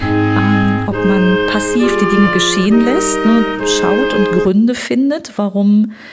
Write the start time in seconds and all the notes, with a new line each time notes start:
0.00 G#2 C4 D#4 G#4
0.89 G#3 D#4 G#4 C5
1.78 G3 F4 D5
2.23 F3
2.67 G3 D#4 A#4 D#5
3.58 G#3 G#4 C5